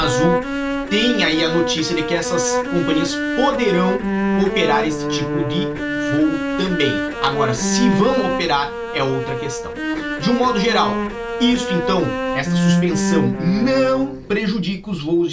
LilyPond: \new Staff \with { instrumentName = "cello" } { \time 4/4 \tempo 4 = 135 b4 cis'4 d'4 b4 | ais4 b4 cis'4 d'4 | b4 g4 a4 d4~ | d4 d'4 cis'4 d'4 |
ais8 a8 g4 c'4 ais4~ | ais2 dis'8 d'8 c'8 ais8 | gis4 ais4 b4 c'4 | f4 g4 c2 | }